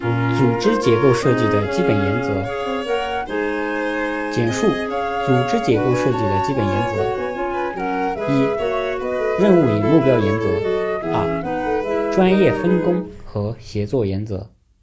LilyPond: <<
  \new Staff \with { instrumentName = "flute" } { \time 4/4 \tempo 4 = 147 ais'4. c''8 cis''4 dis''4 | f''2. fis''4 | gis''1 | f''2 fis''8 gis''8 a''4 |
gis''4 fis''8 gis''4. fis''4 | e''2 dis''4 e''4~ | e''4 cis''4 dis''4 e''4 | fis''4 e''4 dis''8. cis''16 b'4 | }
  \new Staff \with { instrumentName = "violin" } { \time 4/4 f'2 ais'4 gis'4~ | gis'2 cis''2 | c''2. dis''4 | cis''2 b'4 cis''4~ |
cis''2~ cis''8 b'8 ais'4 | b'4 cis''4 b'2 | a'8 b'8 cis''8 a'4. gis'4 | b'2 ais'4 gis'4 | }
  \new Staff \with { instrumentName = "clarinet" } { \time 4/4 cis'4. dis'8 f'4 dis'4 | cis'2 gis'4 ais'4 | dis'2. gis'4~ | gis'2 fis'2 |
f'4 fis'4 f'4 cis'4 | gis'4 fis'2 e'8 gis'8 | e'2 fis'4 b8 cis'8 | dis'4 e'4 dis'2 | }
  \new Staff \with { instrumentName = "tuba" } { \time 4/4 ais,4 ais2 c'4 | cis'2~ cis'8 c'8 ais4 | gis2. c'4 | cis'2 d'4 cis'4~ |
cis'8 b8 a8 b8 cis'4 fis4 | gis4 ais4 b8 a8 gis8 e8 | fis8 gis8 a8 gis8 fis4 e4 | b8 a8 gis4 g4 gis4 | }
>>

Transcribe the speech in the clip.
组织结构设计的基本原则。简述组织结构设计的基本原则：一、任务与目标原则；二、专业分工和协作原则；